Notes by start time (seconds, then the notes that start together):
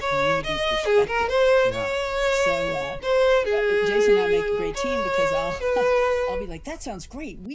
0.00 C#5
0.43 D#5
0.85 G#4
1.07 A#4
1.28 C5
1.71 C#5
3.02 C5
3.45 G#4
4.74 C#5
5.60 B4